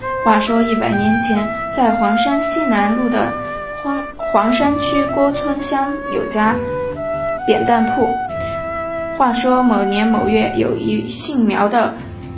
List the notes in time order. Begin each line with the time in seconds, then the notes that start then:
0.01 C5
0.47 E5
0.92 G5
1.36 E5
1.86 F5
2.30 E5
2.75 D5
4.18 E5
4.63 D5
5.07 E5
5.31 D5
5.57 C#5
6.47 B4
6.95 E5
7.38 F#5
8.27 E5
9.23 F#5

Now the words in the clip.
话说一百年前，在黄山西南路的黄黄山区郭村乡有家扁担铺。话说某年某月，有一姓苗的